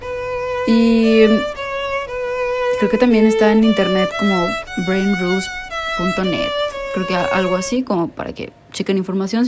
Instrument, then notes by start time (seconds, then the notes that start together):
violin
0.01 B4
1.03 D5
1.55 C#5
2.07 B4
3.09 A4
3.62 D5
4.11 E5
4.66 F#5
5.69 E5
6.23 D5
6.71 C#5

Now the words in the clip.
Y creo que también está en internet como brainrules.net. Creo que algo así como para que chequen información.